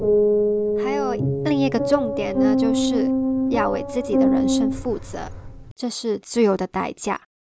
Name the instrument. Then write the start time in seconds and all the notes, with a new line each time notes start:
tuba
0.00 G#3
1.19 C#3
1.76 C#4
2.34 C4
3.52 C#4
4.12 C4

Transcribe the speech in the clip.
还有另一个重点呢，就是要为自己的人生负责。这是自由的代价，